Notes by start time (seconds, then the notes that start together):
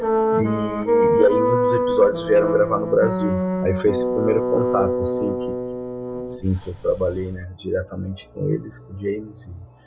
0.00 A3
0.42 G#3
0.85 A#3
1.27 B3
2.11 E3
3.00 F#3
3.83 B2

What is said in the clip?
e, e aí um dos episódios vieram gravar no Brasil. Aí foi esse primeiro contato assim que, que assim que eu trabalhei né, diretamente com eles, com o James e